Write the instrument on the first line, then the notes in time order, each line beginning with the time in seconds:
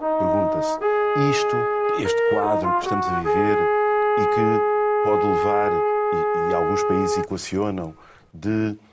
trombone
0.00 D#4
0.81 G#4
2.03 A#4
2.43 D#4
2.63 F4
2.84 F#4
3.24 G#4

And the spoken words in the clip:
pergunta-se isto, este quadro que estamos a viver e que pode levar, e, e alguns países equacionam, de